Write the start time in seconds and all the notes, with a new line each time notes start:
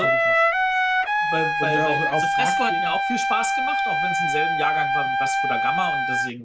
0.00 E5
0.52 F#5
1.06 G#5
2.11 G5